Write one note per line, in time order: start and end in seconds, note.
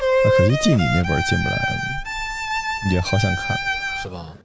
0.00 0.49 C5
0.49 0.74 D#5
0.78 1.03 F5
1.03 2.04 G5
2.04 3.04 A5
3.04 4.05 G5